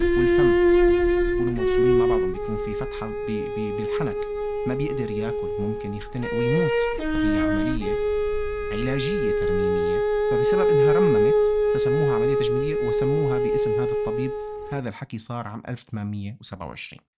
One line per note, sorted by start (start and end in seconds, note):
0.00 1.55 F4
1.57 2.33 F#4
2.33 6.22 G#4
6.22 6.98 A#4
6.98 7.76 D#4
7.80 14.79 G#4